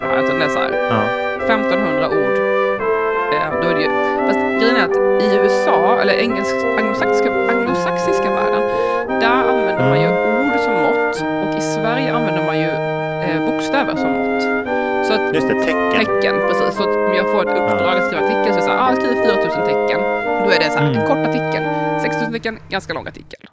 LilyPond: <<
  \new Staff \with { instrumentName = "trumpet" } { \time 4/4 \tempo 4 = 86 e''4 g''4 e''4 d''4 | c''4 d''4 e''4 d''4~ | d''4 e''4 f''4 gis''4~ | gis''4 g''4 f''2 |
g''1 | f''4 g''4 dis''4 d''4 | c''4 f''4 g''8 f''8 dis''4 | f''2 g''2 | }
  \new Staff \with { instrumentName = "horn" } { \time 4/4 c''4 d''4 c''4 b'4 | a'4 g'2.~ | g'2 gis'8 ais'8 c''4~ | c''4 g'4 c''4 ais'4~ |
ais'1 | gis'4 g'4. a'8 b'4 | c''2 b'4 g'4 | c''4 ais'2. | }
  \new Staff \with { instrumentName = "trombone" } { \time 4/4 g'1 | e'8 f'8 e'8 d'4 c'8 b4~ | b4 c'2 f'4~ | f'4 dis'2 d'4 |
dis'1~ | dis'4 d'4 dis'8 f'8 g'8 f'8 | dis'4 d'8 c'8 d'4 dis'4~ | dis'4 d'4 dis'4 d'4 | }
  \new Staff \with { instrumentName = "tuba" } { \time 4/4 c'4 b4 c'4 g4 | a4 b4 c'4 g4~ | g4 c'8 ais8 gis8 g8 f8 g8 | gis8 ais8 c'8 ais8 gis4 ais4 |
dis2. dis'4 | c'4 b4 c'4 g4 | gis2 g4 c'8 ais8 | gis4 ais4 dis2 | }
>>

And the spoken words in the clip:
det här. Utan det är så här, Ja. 1500 ord. Eh, då är det ju, fast grejen är att i USA, eller engelsk, anglosaxiska, anglosaxiska världen, där använder man ju ord som mått och i Sverige använder man ju eh, bokstäver som mått. Så att, Just det, tecken. tecken. precis. Så om jag får ett uppdrag att skriva artikel så är det så här, ah, jag skriver 4000 tecken. Då är det så här, Mm. en kort artikel. 6000 tecken, ganska lång artikel.